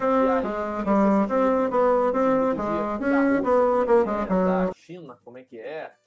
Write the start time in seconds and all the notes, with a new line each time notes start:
0.00 C4
0.42 G#3
0.85 G3
1.28 C4
1.70 B3
2.12 C4
2.56 G#3
2.99 C#4
3.43 B3
3.86 A#3
4.05 G#3
4.28 F#3